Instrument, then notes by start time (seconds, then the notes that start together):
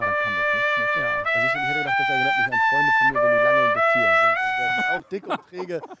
trumpet
0.00 D5
1.24 E5
1.55 F#5
1.87 G5
2.51 A5
3.14 D5
3.75 E5
4.35 F#5